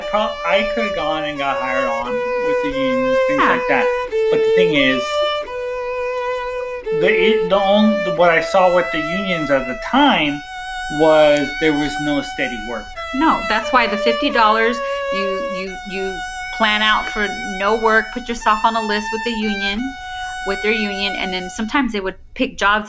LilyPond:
\new Staff \with { instrumentName = "violin" } { \time 4/4 \tempo 4 = 88 d''2 cis''4 b'4 | c''4 b'4 a'4 d''4 | b'2 a'4 d''4 | e''2. fis''4~ |
fis''2. e''4 | d''4 cis''2 fis''4~ | fis''2. a''4~ | a''8 g''8 fis''2. | }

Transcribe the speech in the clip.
pro I could have gone and got hired on with the unions things Yeah. like that. But the thing is, the the only what I saw with the unions at the time was there was no steady work. No, that's why the fifty dollars you you you plan out for no work, put yourself on a list with the union, with their union, and then sometimes they would pick jobs